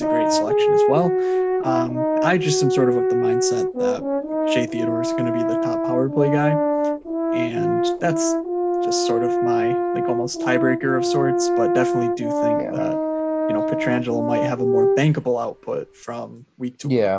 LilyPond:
\new Staff \with { instrumentName = "horn" } { \time 4/4 \tempo 4 = 128 dis'4 gis'4 fis'4. e'8 | dis'4 fis'2. | b8 cis'8 dis'4 e'2~ | e'4 d'2 e'4 |
f'4 e'4 f'2~ | f'2 e'4 f'4~ | f'2 d'4 dis'4~ | dis'2 d'4 g'4 | }